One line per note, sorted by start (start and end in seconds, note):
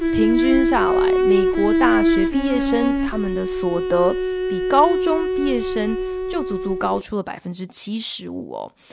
0.00 0.76 E4
0.76 1.54 F#4
1.54 2.31 E4
2.31 3.09 C#4
3.12 7.01 F#4